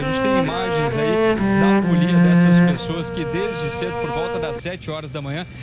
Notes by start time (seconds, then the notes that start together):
0.00 C4
0.47 A#3
0.91 A3
1.38 G3
1.82 F3
2.74 A#3